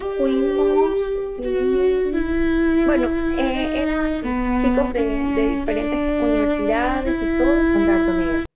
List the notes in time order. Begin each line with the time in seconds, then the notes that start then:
0.00 G4
1.43 F#4
2.12 E4
3.54 D#4
4.23 B3
4.96 C#4
5.66 D4
7.05 E4